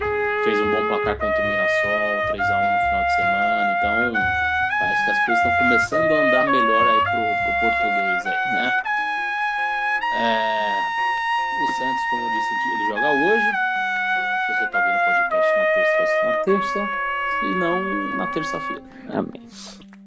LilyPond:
\new Staff \with { instrumentName = "trumpet" } { \time 4/4 \tempo 4 = 102 gis'2 dis''2 | f''2. fis''4 | gis''4 f''4 dis''4 cis''4 | f''2 fis''4 gis''4~ |
gis''4 ais''2.~ | ais''2 gis''4 fis''4~ | fis''4 f''4 dis''2 | cis''1 | }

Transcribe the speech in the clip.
Fez um bom placar contra o Mirassol, 3 a 1 no final de semana, então Parece que as coisas estão começando a andar melhor aí pro, pro português aí, né? É... O Santos, como eu disse, ele joga hoje. Se você tá ouvindo o podcast na terça, vai ser na terça. Se não, na terça-feira. Né? Amém.